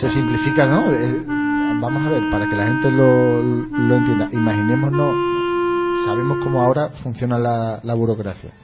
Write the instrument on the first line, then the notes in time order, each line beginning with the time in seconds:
clarinet
0.00 D#4
1.25 D4
1.84 D#4
3.69 D4
4.31 D#4
4.89 F4